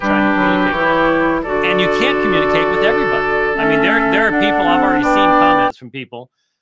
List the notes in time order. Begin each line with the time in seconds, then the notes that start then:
0.00 G3 D4 G4 B4
0.35 F#3
0.68 E3 E4 C#5
1.42 D3 F#4 A4 D5
3.54 A3 C#4 E5
4.28 D4 F#5
4.65 C4
5.02 B3 D5 G5